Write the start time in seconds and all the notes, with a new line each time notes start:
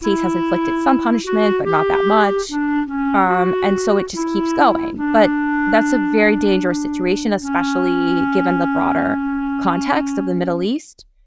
0.01 E4
1.23 F#4
1.63 G4
2.48 D4
2.85 C#4
3.25 F#4
4.13 E4
4.95 D4
7.40 C#4